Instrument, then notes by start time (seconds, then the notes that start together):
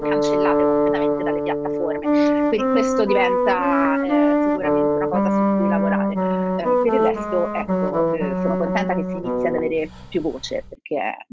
bassoon
0.00 D3
2.02 D4
2.57 C4
3.05 B3
3.58 C#4
4.07 D4
4.61 D3
5.11 G3
6.14 F#3
6.62 B3
6.86 A3
7.14 G#3
7.67 F#3
7.91 E3
8.19 F#3
9.21 B2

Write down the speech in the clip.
cancellate completamente dalle piattaforme. Quindi questo diventa eh, sicuramente una cosa su cui lavorare. per il resto, ecco, sono contenta che si inizi ad avere più voce perché è